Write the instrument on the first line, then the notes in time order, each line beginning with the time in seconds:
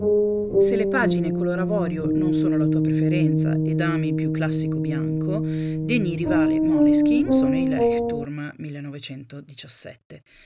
tuba
0.00 G#3
0.52 G3
1.01 F3
2.00 D#3
6.25 D#4
6.73 D4
7.27 C4
7.76 A#3